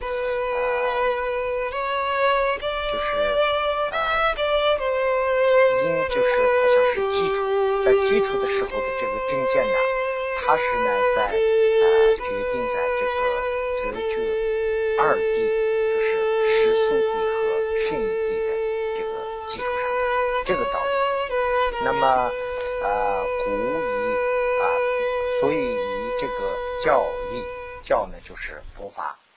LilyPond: \new Staff \with { instrumentName = "violin" } { \time 4/4 \tempo 4 = 69 b'2 cis''4 d''4~ | d''8 e''8 d''8 c''4. b'4 | g'2 c''2 | b'4 a'4 b'2 |
a'1~ | a'2~ a'8 b'4 cis''8~ | cis''8 b'8 ais'8 b'2~ b'8~ | b'1 | }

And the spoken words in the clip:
啊，就是啊，因就是好像是基础，在基础的时候的这个真见呢，它是呢在啊决定在这个则具二地，就是实速地和圣义地的这个基础上的这个道理。那么啊古以啊，所以以这个教理教呢就是佛法，